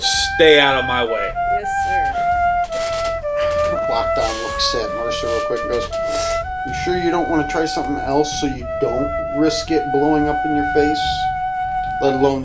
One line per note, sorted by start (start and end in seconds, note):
0.02 1.06 G5
1.06 1.33 E5
1.34 1.60 F5
1.61 2.13 G5
2.13 2.66 F5
2.68 3.21 E5
3.21 3.74 D5
3.74 4.27 E5
4.27 4.80 C#5
4.80 5.88 D5
5.90 6.43 E5
6.43 8.57 F#5
8.60 9.64 E5
9.64 12.31 F#5